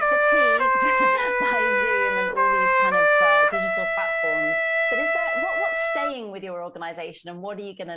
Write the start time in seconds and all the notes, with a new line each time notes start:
0.00 D5
0.59 C5
1.17 B4
2.36 C5
2.91 D5
3.51 E5